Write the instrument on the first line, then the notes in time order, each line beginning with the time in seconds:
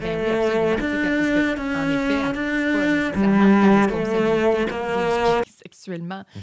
cello
0.00 A3
0.80 D4
1.57 C#4
2.34 D4
3.15 G3
3.89 A3
4.70 A#3